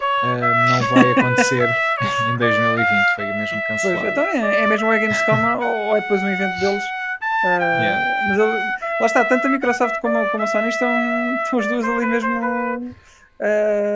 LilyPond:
\new Staff \with { instrumentName = "trumpet" } { \time 4/4 \tempo 4 = 150 cis''4 e''4 cis''4 b'4 | e''4 cis''4 d''4 f''4 | e''2. d''4 | e''2 fis''2~ |
fis''2 a''4 g''4~ | g''4 fis''4 e''2 | fis''8 e''8 d''4 e''2~ | e''4 d''8 c''8 b'8 c''8 b'4 | }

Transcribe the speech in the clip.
Eh, não vai acontecer em 2020, foi mesmo pois, cancelado. então é, é mesmo a Gamescom ou ou é depois um evento deles. Ah, Yeah. Mas ele- lá está, tanto a Microsoft como, como a Sony estão, estão as duas ali mesmo.